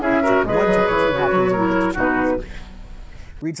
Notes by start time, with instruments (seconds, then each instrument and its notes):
0.00 bassoon C#4, clarinet E4, oboe G#4, flute E5
0.22 clarinet F#4, oboe A#4
0.45 bassoon G#3, clarinet G#4, oboe B4, flute D#5
0.66 bassoon F#3
0.87 bassoon E3, flute C#5
1.12 bassoon C#3, clarinet F#4
1.31 bassoon F#3
1.51 clarinet E4, oboe A#4
1.93 bassoon B2, clarinet D#4, oboe F#4, flute B4